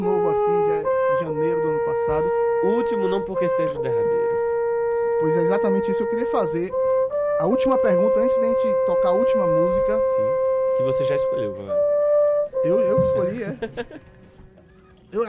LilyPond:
\new Staff \with { instrumentName = "horn" } { \time 4/4 \tempo 4 = 144 gis'2 c''4 ais'4~ | ais'1 | c''4 ais'2.~ | ais'1 |
c''4 d''4 c''2~ | c''1~ | c''1 | d''2 c''2 | }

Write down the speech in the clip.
novo assim, já é de janeiro do ano passado. O último não porque seja o derradeiro. Pois é exatamente isso que eu queria fazer. A última pergunta, antes da gente tocar a última música. Sim. Que você já escolheu, qual é? Eu, eu que escolhi, é. Eu,